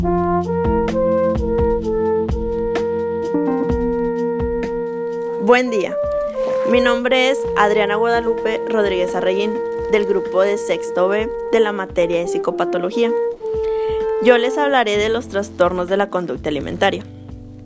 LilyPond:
\new Staff \with { instrumentName = "horn" } { \time 4/4 \tempo 4 = 130 f'4 ais'4 c''4 ais'4 | a'4 ais'2.~ | ais'1~ | ais'16 c''8 d''4 c''4. ais'8.~ |
ais'1~ | ais'1~ | ais'2 a'8 g'8 f'4 | ais'4 a'2. | }